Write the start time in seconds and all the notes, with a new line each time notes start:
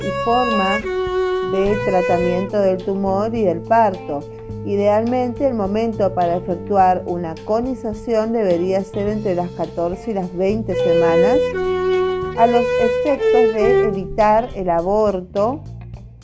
0.00 C#5
0.83 F#4
1.68 B4
2.48 A4
10.72 B4
11.53 F#4
12.34 B4
13.17 A4
13.58 G4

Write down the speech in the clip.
y forma de tratamiento del tumor y del parto. Idealmente el momento para efectuar una conización debería ser entre las 14 y las 20 semanas a los efectos de evitar el aborto